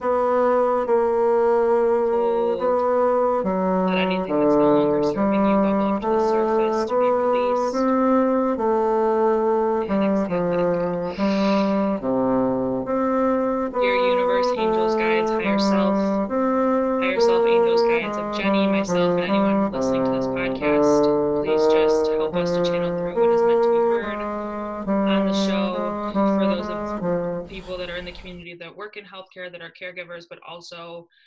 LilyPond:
\new Staff \with { instrumentName = "bassoon" } { \time 4/4 \tempo 4 = 70 b4 ais2 b4 | fis4 d4 g4 a4 | b4 c'4 a4. g8 | f4 g4 c4 c'4 |
b4 a4 g4 c'4 | ais4 gis8 g8 f8 g8 c4 | d4 dis4 f4 ais4 | gis4 g4 gis8 g8 gis8 f8 | }